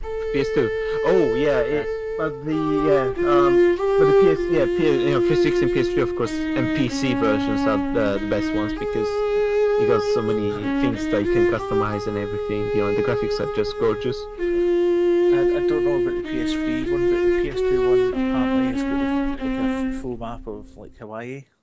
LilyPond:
\new Staff \with { instrumentName = "viola" } { \time 4/4 \tempo 4 = 96 a'1 | g'4 f'4 g'4 f'4~ | f'2 dis'4 cis'4~ | cis'4 dis'4 gis'2~ |
gis'4 cis'8 dis'8 f'8 g'8 gis'4~ | gis'2. f'4~ | f'2 dis'4 f'4 | fis'4 c'4 cis'4 c'4 | }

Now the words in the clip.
For PS2. Oh yeah, Yeah. It, but the yeah um but the PS yeah PS, you know 360 and PS3 of course and PC versions are the the best ones because Yeah. you got so many things that you can customize and everything. You know, and the graphics are just gorgeous. I, I don't know about the PS3 one, but the PS2 one apparently has got the, like a full map of like Hawaii.